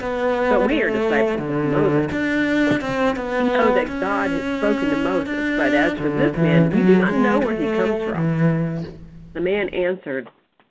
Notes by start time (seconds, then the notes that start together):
0.00 B3
0.69 A3
1.38 D3
2.11 D4
2.80 C4
3.16 B3
3.87 C#4
5.26 D4
5.98 D3
6.36 E3
6.73 F#3
7.06 G#3
7.43 A3
8.13 E3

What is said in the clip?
But we are disciples of Moses. We know that God has spoken to Moses, but as for this man, we do not know where he comes from. The man answered,